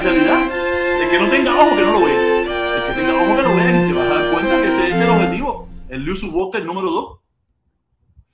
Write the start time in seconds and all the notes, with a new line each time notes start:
0.00 C4 E4 C5 G5
0.49 F4 A5
0.98 E4
1.46 D4 D5 A#5
1.97 C4 A4 A5
2.45 A#3 D5 G5
2.94 C4 E4 C5
3.42 F3 F4 A5
3.92 A#3 D5 G5
4.40 C4 E4 C5
4.65 A#4
4.89 F3 C4 A4 F5